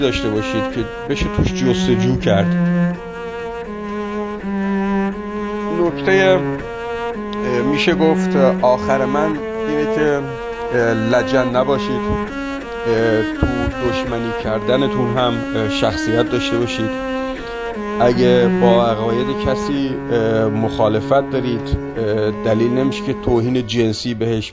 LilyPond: \new Staff \with { instrumentName = "cello" } { \time 4/4 \tempo 4 = 82 cis'8 c'8 ais8 gis8 fis4 f4 | ais4 gis4 g4 gis4 | cis4 ais8. gis4 fis4 gis16~ | gis8. a4 ais4 c'4 gis16~ |
gis8. cis'8 ais8 dis'8 cis'8 c'8 ais8 gis16~ | gis8. cis'4 dis'8 cis'8 c'4 ais16~ | ais16 gis8 fis4 gis4~ gis16 cis4~ | cis2 gis2 | }